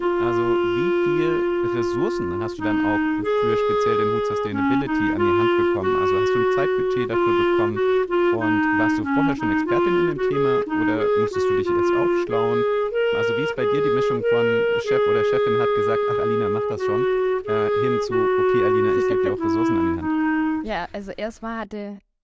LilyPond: \new Staff \with { instrumentName = "clarinet" } { \time 4/4 \tempo 4 = 93 f'1 | dis'4 gis'2 cis'8 dis'8 | f'4 fis'2 f'4 | fis'8 f'8 dis'4 cis'8 dis'8 f'8. fis'16 |
gis'8 dis'8 gis'8 fis'8 f'4 gis'4 | ais'4 gis'4 ais'4 gis'4~ | gis'2 fis'4 gis'4 | fis'2 e'4 dis'4 | }